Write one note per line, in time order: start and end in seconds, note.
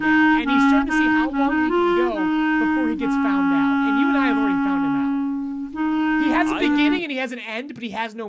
0.00 0.41 D#4
0.43 0.85 C#4
0.86 1.28 D#4
1.29 1.48 C#4
1.48 1.68 D#4
1.68 2.10 F4
2.12 2.96 D#4
2.96 5.71 C#4
5.72 6.56 D#4
6.56 6.99 D4